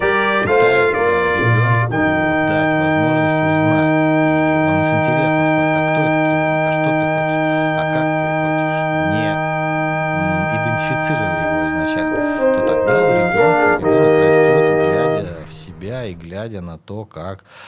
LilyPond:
<<
  \new Staff \with { instrumentName = "trumpet" } { \time 4/4 \tempo 4 = 126 d''4 f''4 d''2 | g''1~ | g''1~ | g''1~ |
g''1~ | g''1~ | g''2. f''4~ | f''4 dis''2. | }
  \new Staff \with { instrumentName = "horn" } { \time 4/4 ais'4 c''4 ais'2~ | ais'1~ | ais'1~ | ais'1~ |
ais'1~ | ais'1~ | ais'2 c''2 | ais'8 gis'8 g'2. | }
  \new Staff \with { instrumentName = "trombone" } { \time 4/4 g'4 f'2. | dis'1~ | dis'1~ | dis'1~ |
dis'1~ | dis'1~ | dis'1 | d'4 ais2. | }
  \new Staff \with { instrumentName = "tuba" } { \time 4/4 g4 a4 ais4 ais,4 | dis1~ | dis1~ | dis1~ |
dis1~ | dis1 | dis'4. d'8 c'8 ais8 gis8 f8 | ais4 dis2. | }
>>